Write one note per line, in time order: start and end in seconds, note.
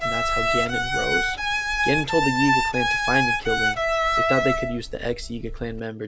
0.00 0.68 E5
0.68 1.37 F#5
1.37 2.05 G#5
2.08 2.73 A5
2.73 3.41 G#5
3.44 3.76 F#5
3.76 4.78 E5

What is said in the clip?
and that's how Ganon rose. Ganon told the Yiga clan to find and kill Link. They thought they could use the ex Yiga clan member